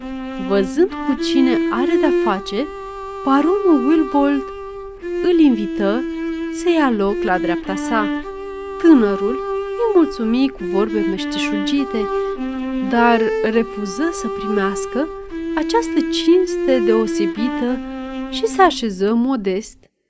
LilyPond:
\new Staff \with { instrumentName = "viola" } { \time 4/4 \tempo 4 = 102 c'4. d'8 e'4 f'4 | g'1~ | g'8 f'8 e'2. | f'8 e'8 d'4 g'2~ |
g'2 f'8 e'8 d'4 | g'4 c'4 a'4 g'4~ | g'2 e'2 | f'4 e'8 d'8 c'2 | }